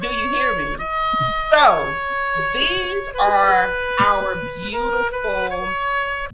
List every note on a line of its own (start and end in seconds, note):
0.00 0.78 C#5
0.78 1.56 D#5
1.56 3.14 C#5
3.14 4.72 B4
4.72 5.11 A#4
5.11 5.49 B4
5.49 6.28 C#5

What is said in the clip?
Do you hear me? So these are our beautiful